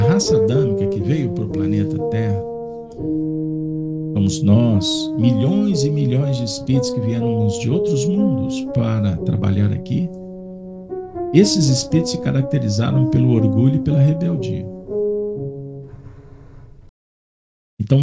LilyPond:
\new Staff \with { instrumentName = "tuba" } { \time 4/4 \tempo 4 = 121 ais8 a8 g4 f4 dis4 | ais2 dis2~ | dis4. dis'4 c'4 gis8~ | gis8 cis'4 b4 ais4 gis8~ |
gis8 c'4 cis'4 fis4.~ | fis2 fis'8 f'8 dis'8 cis'8 | b4 cis'4 dis'4 c'4 | cis'4 fis4 gis4 cis4 | }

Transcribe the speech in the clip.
raça adâmica que veio para o planeta Terra, somos nós, milhões e milhões de espíritos que viemos de outros mundos para trabalhar aqui, esses espíritos se caracterizaram pelo orgulho e pela rebeldia. Então